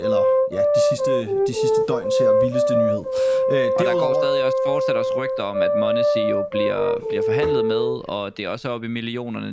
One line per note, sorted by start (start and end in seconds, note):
0.00 0.50 C5
0.51 0.98 D5
0.98 1.23 C5
1.26 1.51 G4
1.53 1.88 A4
1.88 2.00 A#4
2.02 2.51 C5
2.51 3.01 D5
3.02 5.51 C5
5.51 6.51 D5
6.51 6.75 C5
6.75 7.00 A#4
7.01 8.01 A4